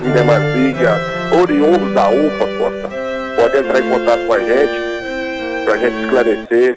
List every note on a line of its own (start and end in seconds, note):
0.00 0.73 D3
0.00 0.71 A4
0.00 0.72 D5
0.00 0.73 F5
0.72 1.10 E3
0.72 3.58 G4
0.72 1.44 C5
0.72 1.45 E5
1.11 1.47 F3
1.45 2.90 G3
1.45 2.90 B4
1.45 2.88 D5
2.90 3.61 C4
2.90 4.31 C5
2.90 3.61 E5
3.58 4.32 A3
3.58 5.01 F4
3.58 4.32 F5
4.31 5.03 A#3
4.31 5.01 D5
4.31 6.46 G5
5.01 5.38 C4
5.01 6.44 E4
5.01 5.73 C5
5.38 5.74 A#3
5.73 6.46 A3
5.73 6.45 C#5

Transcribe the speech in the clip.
em demasia, oriundos da UPA, Costa, pode entrar em contato com a gente para a gente esclarecer,